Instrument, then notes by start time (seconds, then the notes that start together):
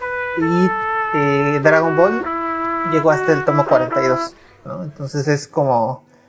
trumpet
0.00 B4
0.41 A4
1.63 G4
1.83 F#4
2.25 E4
3.08 F#4
3.46 E4
3.69 D#4
3.90 E4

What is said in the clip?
Y eh, Dragon Ball llegó hasta el tomo 42, ¿no? Entonces es como